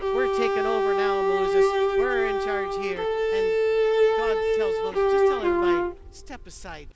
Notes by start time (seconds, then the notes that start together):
0.00 G4
2.96 A4
4.93 G4
5.42 F4